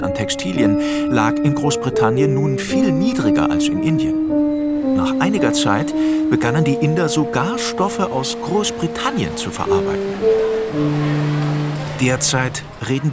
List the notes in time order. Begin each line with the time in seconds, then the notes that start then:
0.00 C#4
0.55 D4
1.63 A#3
1.92 A3
2.14 G3
2.70 C4
3.21 D4
3.74 D#4
4.29 D4
4.81 C4
5.36 D4
5.89 D#4
6.41 A#3
9.65 G3
10.20 A3
10.70 D3